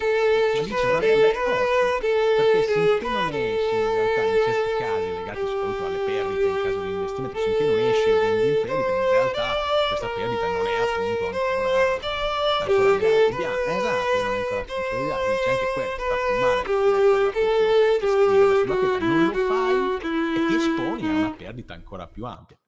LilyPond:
\new Staff \with { instrumentName = "violin" } { \time 4/4 \tempo 4 = 90 a'4 b'8 a'8 b'4 a'4 | gis'8 b'8 a'2. | g'2. a'4~ | a'4 c''4 d''4 ais'4~ |
ais'4 c''4 d''4 g'8 a'8 | b'2 c''2 | b'4 g'4 a'4 g'4 | fis'8 e'8 fis'4 e'4. dis'8 | }